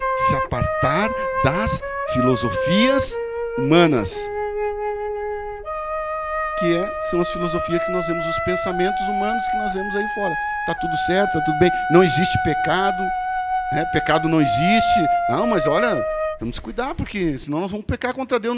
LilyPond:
\new Staff \with { instrumentName = "flute" } { \time 4/4 \tempo 4 = 117 c''4 dis''4 c''4. cis''8 | dis''8 cis''8 c''4 ais'2 | gis'2. dis''4~ | dis''2. e''4~ |
e''4 fis''2 gis''4~ | gis''4 fis''2.~ | fis''1 | f''2 dis''2 | }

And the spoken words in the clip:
se apartar das filosofias humanas que é, são as filosofias que nós vemos, os pensamentos humanos que nós vemos aí fora. Está tudo certo, está tudo bem, não existe pecado, né? pecado não existe. Não, mas olha, temos que cuidar, porque senão nós vamos pecar contra Deus.